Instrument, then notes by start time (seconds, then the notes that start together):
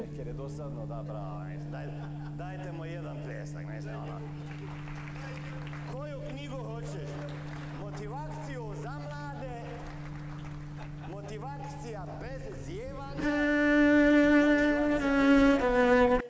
cello
0.00 D3
13.22 D4
15.00 C#4
15.60 B3